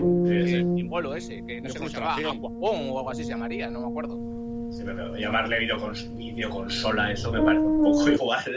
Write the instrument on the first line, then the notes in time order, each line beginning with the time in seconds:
tuba
0.00 F3
0.81 A#3
7.37 D#4
7.78 D4